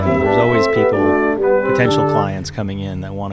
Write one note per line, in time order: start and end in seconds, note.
0.00 0.25 C4
0.00 0.22 E4
0.00 0.47 G4
0.00 0.91 E5
0.24 0.47 B3
0.24 0.46 D4
0.47 0.93 A3
0.47 0.73 C4
0.47 0.70 A4
0.73 0.95 B3
0.73 0.91 G4
0.91 1.39 A3
0.91 1.36 D4
0.91 1.36 F#4
0.91 1.36 D5
1.36 1.81 G3
1.36 1.61 B3
1.36 2.27 G4
1.36 1.84 B4
1.61 1.82 C4
1.82 2.26 D3
1.82 2.27 D4
1.82 2.29 A4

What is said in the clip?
Mhm. there's always people, potential clients coming in that want